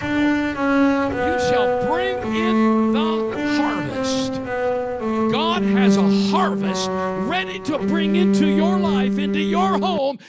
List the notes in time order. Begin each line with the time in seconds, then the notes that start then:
0.01 D4
0.56 C#4
1.11 B3
2.23 A3
3.34 D4
3.89 C4
4.45 B3
5.00 A3
5.53 G3
6.64 F#3
7.79 G3